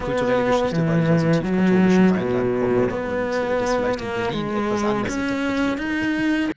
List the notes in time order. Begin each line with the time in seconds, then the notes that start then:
0.00 B3
0.71 E3
1.43 F#3
2.17 B2
2.90 B3
3.98 A#3
4.32 G#3
5.08 C#4
5.77 D#4